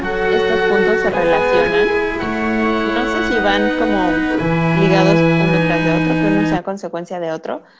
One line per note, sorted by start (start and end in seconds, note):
0.00 1.09 F#3
0.00 1.11 F#4
0.00 1.11 A4
0.00 1.12 F#5
1.11 2.21 G#3
1.11 1.65 B3
1.11 2.20 G#4
1.11 2.19 G#5
1.67 3.31 E4
2.19 3.29 A3
2.19 3.30 C#5
2.19 4.37 F#5
3.29 4.38 B3
3.29 4.39 D#4
3.29 6.57 B4
4.38 6.57 E3
4.38 5.48 E4
4.38 6.56 G#5
5.49 6.57 D#4